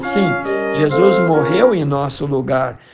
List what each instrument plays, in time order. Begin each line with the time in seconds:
0.00 trombone C#4, tuba C#4, horn F4, trumpet F5
0.44 tuba G3, horn A#4, trumpet D#5
0.88 tuba A3, trombone C4, horn C5, trumpet F5
1.31 tuba A#3, trombone C#4, horn F4, trumpet A#4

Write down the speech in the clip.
Sim, Jesus morreu em nosso lugar.